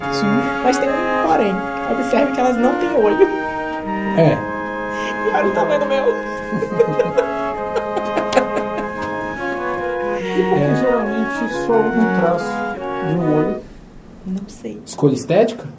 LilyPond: <<
  \new Staff \with { instrumentName = "clarinet" } { \time 4/4 \tempo 4 = 141 f''4. fis''8 gis''4 f''4~ | f''2. g''4~ | g''4 ais''4 gis''2~ | gis''2.~ gis''8. dis''16~ |
dis''8. e''4 dis''2~ dis''16~ | dis''8. gis''2.~ gis''16 | ais''4 gis''8 ais''16 gis''4.~ gis''16 fis''8~ | fis''4 f''4 cis''4 dis''4 | }
  \new Staff \with { instrumentName = "flute" } { \time 4/4 cis''2 dis''4 cis''4~ | cis''2 ais'2~ | ais'2 c''2~ | c''1~ |
c''8. cis''4 c''2~ c''16~ | c''2 cis''4 b'4 | ais'4 dis''4 cis''4 b'8 ais'8~ | ais'4 gis'4 fis'2 | }
  \new Staff \with { instrumentName = "saxophone" } { \time 4/4 gis'1~ | gis'2 f'4 dis'4~ | dis'1~ | dis'2.~ dis'8. gis'16~ |
gis'1~ | gis'4 dis'4 f'2 | fis'2~ fis'8 dis'8 f'4 | cis'4 b4 cis'4 b4 | }
  \new Staff \with { instrumentName = "cello" } { \time 4/4 cis4 cis'4 c'4 cis'4~ | cis'2 d'4 dis'4~ | dis'4 g4 gis2~ | gis1~ |
gis8. cis'4 gis2~ gis16~ | gis2 cis'8 b8 ais8 gis8 | fis4 b4 cis'4 cis4 | fis4 gis4 ais4 b4 | }
>>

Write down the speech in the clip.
Sim. Mas tem um porém. Observe que elas não têm olho. É. E olha o tamanho do meu. E por que É. geralmente só um traço de um olho? Não sei, Escolha estética?